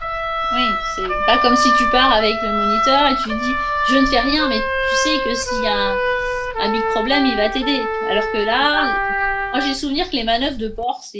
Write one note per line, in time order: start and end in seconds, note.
0.00 1.09 E5
1.09 2.18 D5
2.18 3.27 E5
3.28 4.37 D5
4.37 5.45 C5
5.45 6.54 B4
6.54 7.09 A4
7.09 7.60 G4
7.60 8.69 A4
8.71 9.80 G4